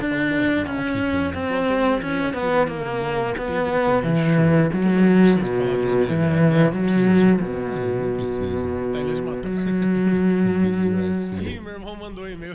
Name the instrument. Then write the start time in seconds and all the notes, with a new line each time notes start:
cello
0.00 D4
0.66 C#4
1.33 C4
2.02 C#4
2.34 B3
2.67 A#3
3.37 B3
4.03 E3
4.73 F#3
5.41 B2
6.08 E3
6.72 F#3
7.41 B2
9.43 F#3